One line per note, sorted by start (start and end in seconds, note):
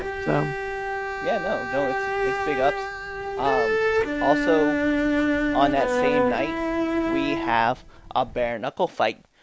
0.00 3.45 G4
3.45 4.03 A4
4.03 5.76 D4
5.76 6.34 B3
6.35 7.51 E4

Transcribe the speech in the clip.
so Yeah, no, no, it's it's big ups. Um, also, on that same night, we have a bare knuckle fight.